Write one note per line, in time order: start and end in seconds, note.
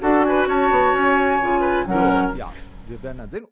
0.00 0.46 D4
0.00 1.40 F#4
0.00 0.25 A4
0.00 0.22 F#5
0.22 0.48 B4
0.22 0.46 G#5
0.46 0.69 C#4
0.46 1.60 C#5
0.46 0.94 A5
0.70 0.92 B3
0.92 1.38 C#4
0.92 1.86 G#5
1.41 1.86 C#3
1.41 1.86 F4
1.60 1.83 B4
1.86 2.32 F#3
1.86 2.32 C#4
1.86 2.36 A#4
1.86 2.32 F#5